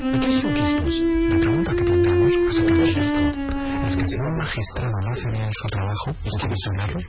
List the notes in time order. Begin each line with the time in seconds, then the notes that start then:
0.00 C4
0.42 D4
0.84 E4
1.70 F4
2.52 E4
2.94 D4
3.34 C#4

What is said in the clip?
La cuestión que la pregunta que planteamos es que si un magistrado no hace bien su trabajo, ¿es sancionarlo?